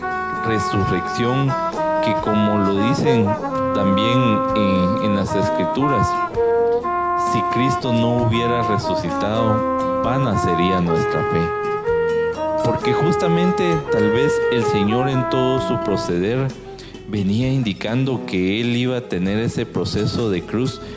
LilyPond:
\new Staff \with { instrumentName = "trombone" } { \time 4/4 \tempo 4 = 119 fis'2. e'8 dis'8~ | dis'8 e'4 cis'8 ais8 dis'16 cis'16 c'4~ | c'2~ c'8 dis'4 f'8~ | f'8 ais4 f'2 dis'8~ |
dis'8 f'4 dis'8 cis'8 c'4.~ | c'8 f'4 gis'2 ais'8~ | ais'8 dis'4 gis'2 ais'8~ | ais'4 gis'8 fis'8 e'2 | }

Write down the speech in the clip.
resurrección que como lo dicen también en, en las escrituras, si Cristo no hubiera resucitado, vana sería nuestra fe. porque justamente tal vez el Señor en todo su proceder venía indicando que Él iba a tener ese proceso de cruz,